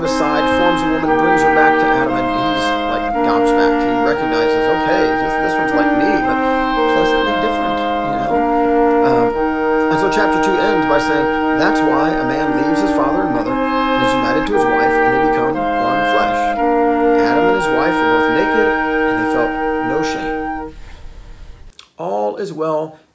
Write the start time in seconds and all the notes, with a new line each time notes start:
0.00 C4 D#4 C5 G#5
1.04 A#3 G4 G5
2.07 G#3 C5 F5
3.12 A#3 D4 A#4
4.13 D#3 D#4 G5
5.17 D#4
5.69 D4
6.22 C4 C5
6.75 A#3
7.24 G#3 F5
8.28 A#3 D4 A#4
9.32 D#3 D#4 G5
11.40 D#4
12.43 D4
13.45 C4 C5 G#5
14.50 A#3 G4 G5
15.52 G#3 C5 F5
16.56 A#3 D4 A#4
17.57 D#3 D#4 G5